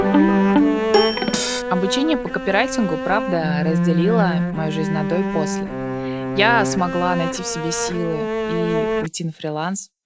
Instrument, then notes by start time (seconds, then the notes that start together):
cello
0.02 G3
0.58 A3
1.13 B3
2.29 C4
3.40 F3
4.53 G3
5.67 C3
6.78 C4
7.35 A#3
7.92 A3